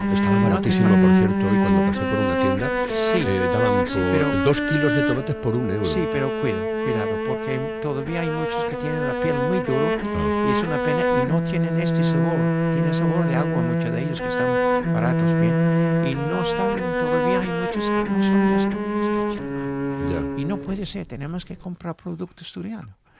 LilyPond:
\new Staff \with { instrumentName = "cello" } { \time 4/4 \tempo 4 = 93 g4 fis4 g4 c'4 | b8 a8 b4 cis'4 d'4 | a1~ | a8 ais4 b4. a8 gis8~ |
gis8 b4 e2~ e8~ | e2 b4 e4~ | e4 ais4 b4 ais8 gis8 | g4 gis4 cis2 | }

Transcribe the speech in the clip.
Estaba no baratísimo, por cierto, hoy cuando pasé por una tienda, Sí, eh, daban sí, por pero- dos kilos de tomates por un euro. Sí, pero cuido, cuidado, porque todavía hay muchos que tienen la piel muy duro Ah. y es una pena y no tienen este sabor. Tienen sabor de agua muchos de ellos que están baratos, bien. Y no están, todavía hay muchos que no son de Asturias, cachilamar. Y no puede ser, tenemos que comprar producto asturiano.